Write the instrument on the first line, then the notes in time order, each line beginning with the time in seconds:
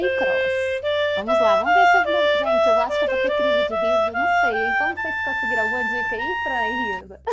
clarinet
0.01 C5
0.83 D5
1.26 E5
1.64 F5
2.05 D5
2.45 E5
2.88 D5
3.07 C5
3.28 D5
3.70 E5
4.12 F5
4.51 G5
4.96 A5
6.17 A#5